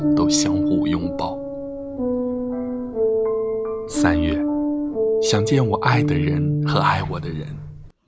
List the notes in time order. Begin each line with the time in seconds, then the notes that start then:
0.00 D4
1.01 C#4
1.97 B3
2.92 A3
3.93 D4
4.93 A3
5.90 D3